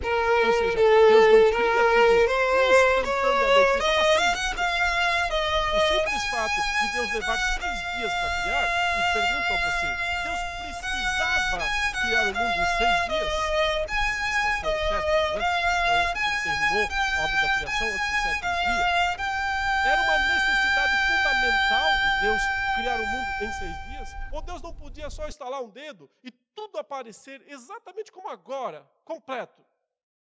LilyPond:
\new Staff \with { instrumentName = "violin" } { \time 4/4 \tempo 4 = 79 ais'4 a'4 ais'4 c''4 | cis''4 dis''8 f''16 fis''16 f''4 dis''4 | gis''4. fis''8 f''2~ | f''2~ f''16 fis''4 gis''8 fis''16~ |
fis''16 f''4 dis''4 gis''4 dis''8.~ | dis''16 f''4 gis''4 g''4 gis''8.~ | gis''16 f''4 g''2~ g''8.~ | g''1 | }